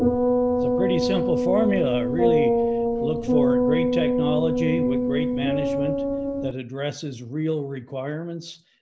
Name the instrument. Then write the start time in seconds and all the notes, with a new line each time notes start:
tuba
0.00 B3
2.18 A#3
3.27 B3
5.43 C#4